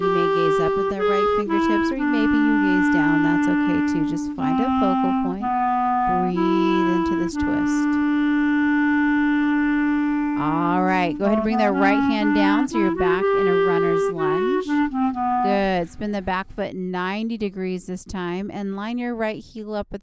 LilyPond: \new Staff \with { instrumentName = "clarinet" } { \time 4/4 \tempo 4 = 123 g'2 gis'4 e'4 | d'1~ | d'4 c'2 b4~ | b4 e'2 d'4~ |
d'1~ | d'2. a8 b8 | cis'4 d'4 e'8 fis'8 g'4~ | g'4 fis'4 d'8 c'8 b4 | }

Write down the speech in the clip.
You may gaze up at the right fingertips or maybe you gaze down. That's okay too. Just find a focal point. Breathe into this twist. All right. Go ahead and bring that right hand down so you're back in a runner's lunge. Good. Spin the back foot 90 degrees this time and line your right heel up at